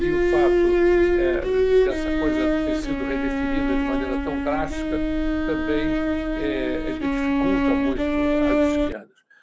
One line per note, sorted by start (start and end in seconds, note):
0.00 1.41 F4
1.42 1.89 F#4
1.89 2.83 D#4
2.83 4.70 C#4
4.70 7.01 D#4
7.01 7.94 C#4
7.97 8.91 D4